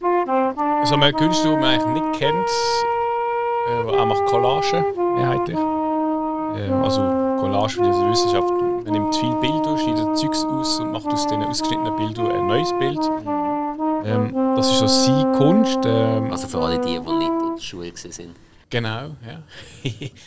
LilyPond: \new Staff \with { instrumentName = "saxophone" } { \time 4/4 \tempo 4 = 109 f'8 c'8 d'4 dis'2 | ais'2. g'4~ | g'4 f'4 dis'2 | c'2 f'2 |
dis'1 | d'4 dis'4 f'4. dis'8 | d'4 dis'8 b8 c'2~ | c'2 b4 e'4 | }